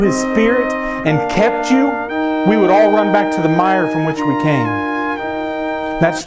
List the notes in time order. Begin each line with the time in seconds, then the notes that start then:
0.00 C4 D#4 D#5
1.05 A#3 D4 A#4 F5
2.07 D#4 G5
3.63 G#5
4.14 D4 F4 A#5
4.65 G#5
5.17 D#4 G5
5.23 D#4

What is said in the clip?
His Spirit and kept you, we would all run back to the mire from which we came. That's